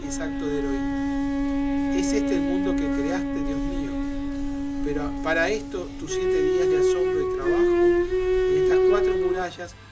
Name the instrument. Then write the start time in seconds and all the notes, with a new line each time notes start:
viola
0.00 C#4
6.08 F#4
7.42 F4
8.08 F#4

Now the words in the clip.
es acto de heroína. ¿Es este el mundo que creaste, Dios mío? Pero para esto, tus siete días de asombro y trabajo, en estas cuatro murallas